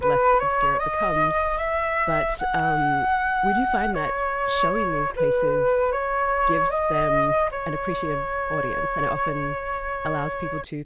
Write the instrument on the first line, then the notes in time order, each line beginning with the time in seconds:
flute
0.01 B4
0.39 C#5
0.79 D#5
1.58 E5
2.38 F#5
3.94 C#5
5.15 B4
5.92 C#5
6.70 D#5
7.51 C#5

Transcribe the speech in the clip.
less obscure it becomes. But um, we do find that showing these places gives them an appreciative audience, and it often allows people to